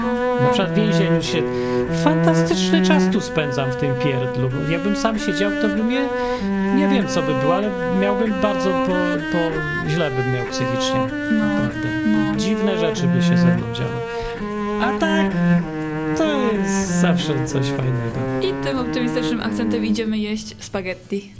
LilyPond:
\new Staff \with { instrumentName = "cello" } { \time 4/4 \tempo 4 = 96 b4 e4 b,4 e4 | fis4 b2~ b16 cis'8.~ | cis'16 d'4 b4 g4 c'8.~ | c'16 b4 c'4 d'8 dis'8 f'8 g'16~ |
g'8. c'4 d'4 dis'4 a16~ | a8. f4 ais4~ ais16 gis4 | g8 f8 dis4 gis8 g8 f8 dis8 | cis8 ais,8 c8 cis8 dis4 gis,4 | }